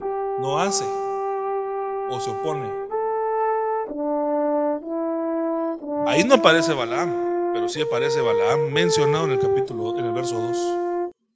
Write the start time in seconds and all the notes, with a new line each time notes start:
0.00 G4
2.89 A4
3.88 D4
4.81 E4
5.81 D4
6.27 E4
6.77 F4
7.75 A#4
8.71 A4
9.18 G4
9.68 F4